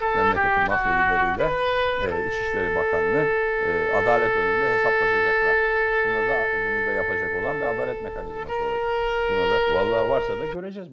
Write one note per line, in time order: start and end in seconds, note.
0.00 0.35 A4
0.35 0.69 G4
0.69 1.38 F#4
1.38 2.09 B4
2.10 8.45 A4
8.48 10.55 A#4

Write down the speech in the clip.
Memleketin mafya lideriyle e, İçişleri Bakanlığı e, adalet önünde hesaplaşacaklar. Buna da bunu da yapacak olan bir adalet mekanizması olacak. Buna da vallahi varsa da göreceğiz.